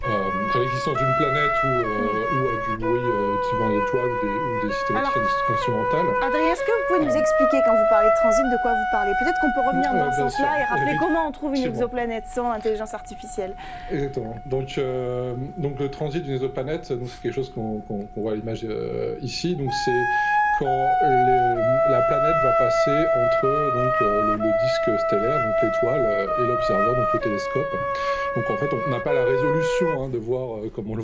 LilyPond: \new Staff \with { instrumentName = "flute" } { \time 4/4 \tempo 4 = 64 cis''4 e''4 cis''4 b'4~ | b'4 cis''4 b'4 cis''8 dis''8 | e''4 fis''2 gis''4 | fis''1~ |
fis''1~ | fis''4 gis''4 fis''4 e''4~ | e''4 dis''4 e''2 | dis''4 cis''2 b'4 | }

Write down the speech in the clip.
l'existence d'une planète ou, ou à du bruit typiquement d'étoiles ou des, ou des systématiques instrumentales. Adrien, est-ce que vous pouvez nous expliquer, quand vous parlez de transit, de quoi vous parlez? Peut-être qu'on peut revenir dans ce sens-là et rappeler comment on trouve une exoplanète sans intelligence artificielle. Exactement. Donc, donc le transit d'une exoplanète, c'est quelque chose qu'on voit à l'image ici. Donc c'est quand la planète va passer entre donc euh, le, disque stellaire, donc l'étoile, euh, et l'observeur, donc le télescope. Donc en fait, on n'a pas la résolution hein, de voir, euh, comme on le